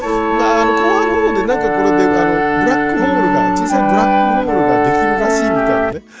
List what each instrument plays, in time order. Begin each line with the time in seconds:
0.00 bassoon A3, clarinet E4, oboe C#5, flute A5
1.47 bassoon D3, clarinet D4, oboe A4, flute F#5
2.97 bassoon F#3, flute A5
3.68 bassoon G3, oboe B4, flute G5
4.44 bassoon D3, oboe A4, flute F#5
5.16 bassoon A3, clarinet C#4, flute E5
5.54 oboe G4